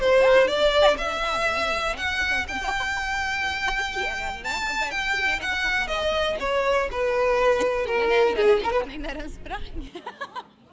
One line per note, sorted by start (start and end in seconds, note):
0.00 0.47 C5
0.47 0.96 D5
0.98 1.96 E5
1.97 2.46 F#5
2.47 4.44 G5
4.44 4.90 A5
4.90 5.40 G5
5.41 5.87 F#5
5.87 6.36 D#5
6.39 6.89 C#5
6.91 7.86 B4
7.86 8.35 A#4
8.36 8.60 G#4
8.63 8.72 A#4
8.72 8.84 B4